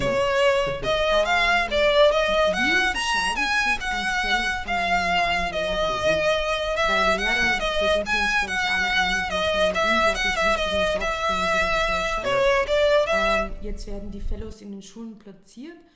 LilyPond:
\new Staff \with { instrumentName = "violin" } { \time 4/4 \tempo 4 = 142 cis''2 dis''4 f''4 | d''4 dis''4 fis''4 ais''4 | gis''4 fis''2 f''4~ | f''4 dis''2. |
e''4 fis''4 dis''4 gis''4 | fis''2 dis''4 e''4 | fis''8 e''8 dis''4 e''2~ | e''4 cis''4 d''4 e''4 | }